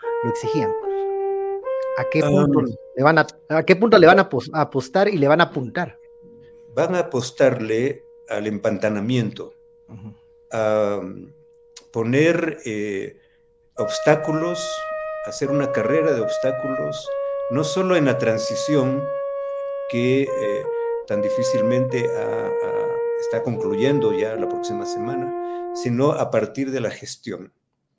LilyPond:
\new Staff \with { instrumentName = "horn" } { \time 4/4 \tempo 4 = 74 ais'8 a'8 g'4 c''4 ais'4~ | ais'1~ | ais'1~ | ais'1~ |
ais'4 dis''2 cis''4 | dis''4 cis''2.~ | cis''4 c''8 ais'8 c''4 ais'4~ | ais'4 a'4 f'2 | }